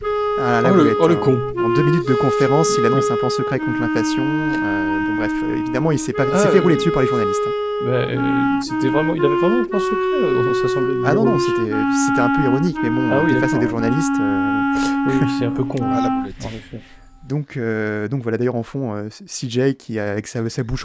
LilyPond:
\new Staff \with { instrumentName = "clarinet" } { \time 4/4 \tempo 4 = 118 gis'2. f'4 | gis'2. dis'4~ | dis'1 | gis'1 |
cis'4 dis'4 f'4 fis'4~ | fis'2 f'4 cis'4~ | cis'4 dis'2 cis'4~ | cis'2. c'4 | }